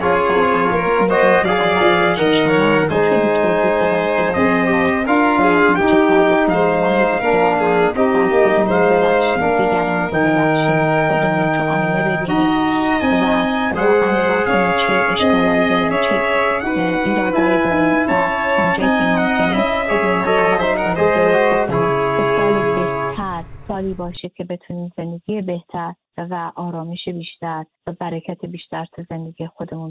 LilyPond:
<<
  \new Staff \with { instrumentName = "trumpet" } { \time 4/4 \tempo 4 = 83 cis''4. dis''8 f''4 fis''4 | gis''2 dis''4 f''4 | g''4 f''2 dis''4 | f''2 g''2~ |
g''4 ais''4 gis''4 fis''4 | f''4 dis''4 e''4 fis''4 | gis''4 a''4 gis''8 fis''8 e''4 | dis''8 e''16 fis''16 dis''4 cis''2 | }
  \new Staff \with { instrumentName = "violin" } { \time 4/4 gis'4 ais'8 c''8 d''4 dis''8 cis''8 | c''2. ais'8 gis'8 | g'4 c''4 ais'8 gis'8 g'4 | c''4 ais'2.~ |
ais'4 dis''2 c''4 | cis''4 dis''4 cis''4 b'4~ | b'4 cis''4 dis''4. cis''8~ | cis''8 c''16 ais'16 c''4 gis'2 | }
  \new Staff \with { instrumentName = "trombone" } { \time 4/4 f'4. fis'8 gis'4 ais'4 | dis'2 gis'8 g'8 f'4 | dis'2 d'4 dis'4~ | dis'4 d'4 dis'2~ |
dis'4 fis'4 dis'4 gis'4~ | gis'2. fis'4 | e'2 dis'4 e'8 gis'8 | a'8 dis'8 gis'8 fis'8 e'2 | }
  \new Staff \with { instrumentName = "tuba" } { \time 4/4 cis'8 c'8 ais4 fis8 f8 dis4 | gis2 c'4 d'4 | dis'4 gis4 ais4 c'8 ais8 | gis4 ais4 dis2~ |
dis4 dis'4 c'4 gis4 | cis'4 c'4 cis'4 dis'4 | e'8 dis'8 cis'4 c'4 cis'4 | fis4 gis4 cis2 | }
>>